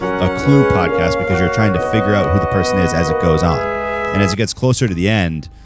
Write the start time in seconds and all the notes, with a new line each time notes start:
0.00 F#3 C#4 A#4 F#5
0.42 G#3 B4
0.86 A#3 C#5 F5
1.32 F#4
1.74 B3 D#5
2.17 C#4 B4
2.62 B3
3.06 A#3
3.46 G#3 G#4 E5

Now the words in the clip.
a clue podcast because you're trying to figure out who the person is as it goes on. And as it gets closer to the end,